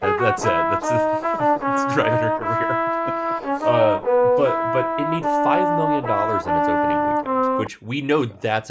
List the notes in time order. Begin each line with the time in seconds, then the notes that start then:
0.03 G#4
0.18 F#4
0.42 E4
0.82 D#4
1.22 E4
1.39 D4
1.61 C#4
2.00 D#4
2.41 E4
3.42 C#4
3.60 D#4
4.04 B3
4.43 E4
5.22 D4
6.04 E4
6.46 D4
7.25 C4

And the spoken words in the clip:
That that's it. That's it's driving her career. Uh, but but it made five million dollars in its opening weekend, which we know that's